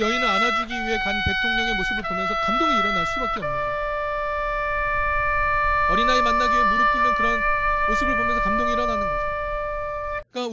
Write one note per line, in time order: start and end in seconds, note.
0.00 0.65 E5
0.69 2.03 F#5
2.03 3.39 E5
3.41 10.23 D5